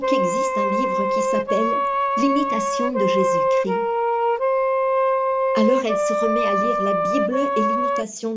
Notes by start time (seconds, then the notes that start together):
0.01 C5
1.45 C#5
2.92 C5
3.66 A#4
4.38 C5
5.86 D5
7.30 C#5